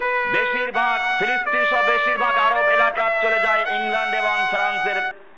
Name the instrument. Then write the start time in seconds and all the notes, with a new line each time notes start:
trumpet
0.00 B4
0.73 F#5
1.45 D5
2.17 C#5
2.54 D5
2.96 E5
3.65 F#5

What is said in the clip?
বেশিরভাগ, ফিলিস্তিন সহ বেশিরভাগ আরব এলাকা চলে যায় ইংল্যান্ড এবং ফ্রান্সের